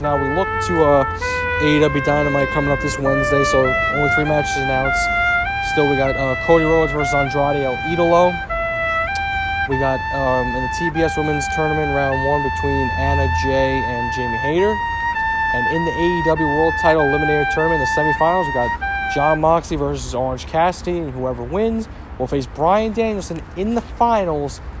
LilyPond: \new Staff \with { instrumentName = "trumpet" } { \time 4/4 \tempo 4 = 99 a'2 b'4 c''4~ | c''4 d''4 e''8 f''8 g''4 | f''4 g''4 e''4. f''8 | g''2 e''4 g''4 |
a''2 g''2 | a''1 | ais''4 a''4 ais''4 a''4 | g''4 a''4 ais''4 g''4 | }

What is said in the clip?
Now we look to uh, AEW Dynamite coming up this Wednesday, so only three matches announced. Still, we got uh, Cody Rhodes versus Andrade El Idolo. We got um, in the TBS Women's Tournament round one between Anna Jay and Jamie Hayter. And in the AEW World Title Eliminator Tournament, the semifinals, we got Jon Moxley versus Orange Cassidy, and whoever wins will face Bryan Danielson in the finals